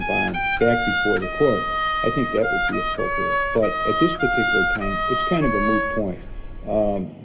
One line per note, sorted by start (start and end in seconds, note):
0.00 0.30 G#5
0.33 0.59 G5
0.59 1.19 F5
1.21 2.41 D#5
2.42 2.72 F5
2.72 2.97 D#5
2.97 3.57 C#5
3.61 4.18 D#5
4.18 4.78 F5
4.80 5.40 D#5
5.40 6.00 C#5